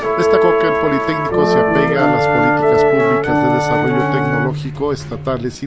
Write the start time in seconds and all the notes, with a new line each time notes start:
0.00 A3 E4 A4 C#5
1.29 F3 A3 D5
1.67 E3
1.95 D3 D4 F5
2.60 A3 E5
2.94 C#4
3.23 D3 D4 F#5
3.87 C#4